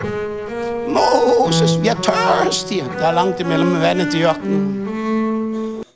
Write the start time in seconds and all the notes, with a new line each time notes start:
0.02 G#3
0.48 A#3
0.98 B3
1.45 E3
1.94 F#3
2.94 B3
3.43 C#4
3.92 D4
4.40 G3
4.85 A3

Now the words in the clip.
Moses, vi er tørstige. Der er langt imellem vandet i ørkenen.